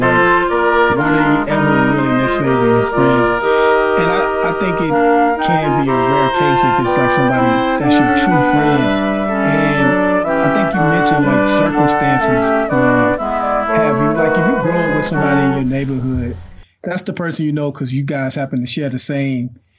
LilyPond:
<<
  \new Staff \with { instrumentName = "flute" } { \time 4/4 \tempo 4 = 123 c''4 d''4 ais'4 dis''4~ | dis''2 d''4 dis''4~ | dis''2 f''4 g''8 gis''8 | ais''4 a''4 g''2 |
fis''2 e''2 | d''4 e''4 fis''4 d''4 | fis''4 e''4 d''4 e''8 d''8 | cis''4 b'2 a'4 | }
  \new Staff \with { instrumentName = "oboe" } { \time 4/4 a'4 ais'4 f'4 ais'4 | c''4 ais'2.~ | ais'1 | c''2 d''4 c''4 |
a'4 b'2 a'4~ | a'4 g'4 fis'4 b'4 | a'4. g'8 fis'4 e'4~ | e'4 fis'4 gis'4 fis'4 | }
  \new Staff \with { instrumentName = "clarinet" } { \time 4/4 f'2 d'4 dis'4~ | dis'8 f'8 g'4 f'4 g'4~ | g'2 d'4 dis'8 f'8 | g'4 f'2 e'4 |
d'2. cis'4 | d'4 cis'4 d'2~ | d'4 cis'4 d'4 b4 | a2 gis4 cis'4 | }
  \new Staff \with { instrumentName = "bassoon" } { \time 4/4 f4 ais4. gis8 g4 | gis4 ais4 ais,4 dis4~ | dis2 ais4 dis'4 | e'4 f'4 b4 c'4 |
d'8 cis'8 b8 a8 g2 | fis4 e4 d4 g4 | d4 a4 b4 gis4 | a4 dis4 f4 fis4 | }
>>